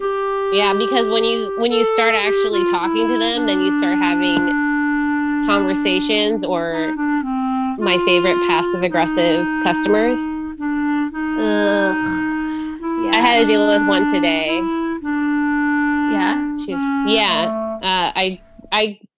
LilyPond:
\new Staff \with { instrumentName = "clarinet" } { \time 4/4 \tempo 4 = 108 g'2. a'4 | g'8 f'8 e'4 d'2~ | d'1 | dis'8 d'8 c'4 f'2 |
dis'2. d'4 | dis'2. e'4 | d'2 e'4 d'4~ | d'2 cis'4 a4 | }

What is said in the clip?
yeah, because when you when you start actually talking to them, then you start having conversations or my favorite passive aggressive customers. Ugh. yeah I had to deal with one today. yeah She, yeah, uh, I I